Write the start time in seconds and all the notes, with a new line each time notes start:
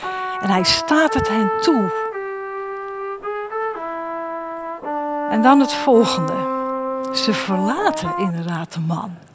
0.02 F#4
0.56 E4
1.07 A4
2.12 G4
3.22 G#4
3.51 A4
3.75 E4
4.84 D4
5.91 C4
7.48 D4
7.80 D#4
8.04 F4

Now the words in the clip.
En hij staat het hen toe. En dan het volgende. Ze verlaten inderdaad de man.